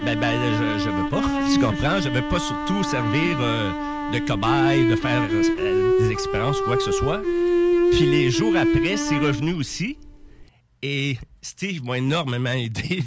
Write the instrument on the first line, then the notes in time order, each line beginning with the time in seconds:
viola
0.00 D4
1.12 C#4
1.69 D4
4.45 E4
5.02 D4
5.29 E4
5.57 F#4
6.13 G4
7.23 F4
8.33 E4
8.89 D4